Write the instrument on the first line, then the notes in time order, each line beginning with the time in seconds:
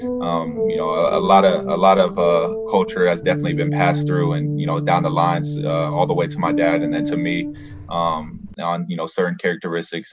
tuba
0.00 B3
0.54 A3
1.10 G3
2.16 A3
3.22 D3
6.43 D4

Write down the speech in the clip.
um, you know, a, a, lot of a lot of uh, culture has definitely been passed through and, you know, down the lines uh, all the way to my dad and then to me um, on, you know, certain characteristics.